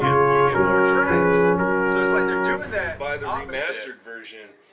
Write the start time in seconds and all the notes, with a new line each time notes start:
0.00 C#3 F4 G#4 C#5
0.51 F#3 C#4 F#4 A#4
1.05 F3 G#4 B4
1.58 F#3 F#4 A#4